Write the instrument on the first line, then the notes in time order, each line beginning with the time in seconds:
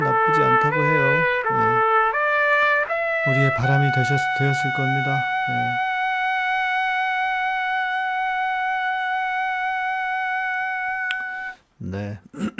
trumpet
0.00 A4
0.71 B4
1.44 A4
2.12 D5
2.88 E5
3.61 F#5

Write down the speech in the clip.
나쁘지 않다고 해요. 예. 우리의 바람이 되셨 되었을 겁니다. 예. 네.